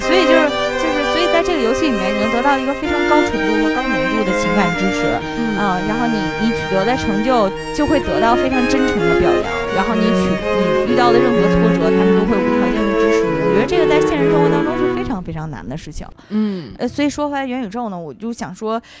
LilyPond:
<<
  \new Staff \with { instrumentName = "violin" } { \time 4/4 \tempo 4 = 127 dis''4 g''2 dis''4~ | dis''2 f''4 g''4~ | g''4 f''2 g''4~ | g''1 |
ais''4 dis''4 gis''8 fis''8 f''8 dis''8 | f''8 fis''8 dis''2 cis''4~ | cis''4 a'4 b'4 cis''4 | b'4 a'4 gis'4 fis'4 | }
  \new Staff \with { instrumentName = "violin" } { \time 4/4 c''4 d''8 c''8 d''4 c''4~ | c''2 ais'2 | c''2 ais'2~ | ais'1~ |
ais'2 gis'2 | cis''2 c''4 gis'4~ | gis'4 fis'4 e'2~ | e'4 fis'4 e'2 | }
  \new Staff \with { instrumentName = "viola" } { \time 4/4 g'1~ | g'2 f'4 dis'4~ | dis'2 d'4 dis'4~ | dis'1~ |
dis'8 f'8 fis'8 f'8 dis'4 f'4 | ais'2 gis'8 fis'8 f'4 | cis'2 b4 a4~ | a16 gis8. fis4 gis8 a8 b4 | }
  \new Staff \with { instrumentName = "cello" } { \time 4/4 c'4 b2 c'4~ | c'2 d'4 dis'4 | c'4 gis4 ais4 dis4~ | dis1~ |
dis4 dis'8 cis'8 c'4 cis'8 c'8 | ais8 gis8 fis4 gis4 cis4 | f4 fis4 gis4 a4 | cis4 dis4 e4 b,4 | }
>>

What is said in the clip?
所以就是就是所以在这个游戏里面，你能得到一个非常。高纯度和高浓度的情感支持，嗯，然后你你取得的成就就会得到非常真诚的表扬，然后你取你遇到的任何挫折，他们都会无条件的支持你。我觉得这个在现实生活当中是非常非常难的事情，嗯，呃，所以说回来元宇宙呢，我就想说，